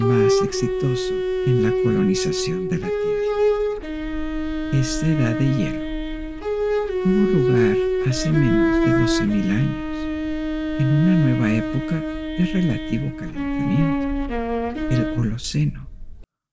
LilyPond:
\new Staff \with { instrumentName = "viola" } { \time 4/4 \tempo 4 = 126 g'4 fis'2.~ | fis'2 gis'2 | dis'1~ | dis'4. gis'4 fis'4.~ |
fis'4 dis'8 e'2 dis'8~ | dis'1~ | dis'1 | cis'2 ais4 dis'4 | }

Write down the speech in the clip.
más exitoso en la colonización de la Tierra. Esta edad de hielo tuvo lugar hace menos de 12.000 años, en una nueva época de relativo calentamiento, el Holoceno,